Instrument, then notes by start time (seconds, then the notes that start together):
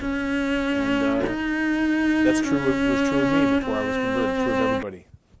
cello
0.00 C#4
1.26 D#4
2.43 C#4
3.62 C4